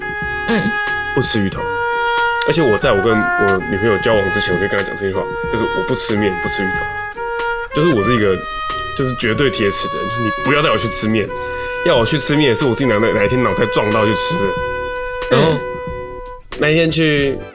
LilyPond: \new Staff \with { instrumentName = "oboe" } { \time 4/4 \tempo 4 = 117 gis'2. ais'4~ | ais'4 gis'8 fis'8 f'4 gis'4~ | gis'2 ais'2 | gis'2 ais'4 c''8 d''8 |
dis''2 cis''2~ | cis''2 b'2 | ais'4 b'2.~ | b'1 | }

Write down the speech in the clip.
嗯，不吃鱼头，而且我在我跟我女朋友交往之前，我就跟她讲这句话，就是我不吃面，不吃鱼头，就是我是一个就是绝对铁齿的人，就是你不要带我去吃面，要我去吃面也是我自己哪哪一天脑袋撞到去吃的，然后。那天去